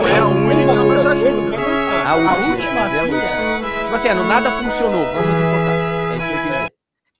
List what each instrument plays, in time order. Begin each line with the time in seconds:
0.00 trombone G#3, viola F4, violin C#5
0.07 double bass C#3
1.55 double bass C#4, trombone G#4, viola C#5, violin E5
2.05 double bass D#4, viola B4, violin F#5
2.12 trombone F#4
2.58 trombone E4, double bass E4, violin G#5
3.11 double bass B3, trombone D#4, violin F#5
3.37 double bass A3
3.61 double bass G#3, trombone E4, violin E5
3.86 violin F#5
4.13 double bass A3, viola C#5
4.62 double bass B3, trombone D#4, viola B4
4.90 violin E5
5.15 double bass E3, trombone G#4
6.18 trombone E4, double bass E4, violin G#5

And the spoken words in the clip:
eu é a única, mas ajuda. Vai matar. A A última, última mas é a via, Tipo assim, ah, no nada funcionou, vamos importar. É isso que ele quis É. dizer.